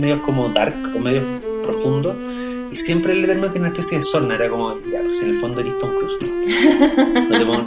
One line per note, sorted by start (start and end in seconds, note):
0.00 0.69 D4
0.71 1.05 C4
1.05 1.40 B3
1.42 2.04 A3
2.04 2.73 B3
2.76 3.45 E4
3.45 4.83 G4
4.83 5.52 F4
5.53 6.19 G4
6.19 6.88 F4
6.89 7.58 E4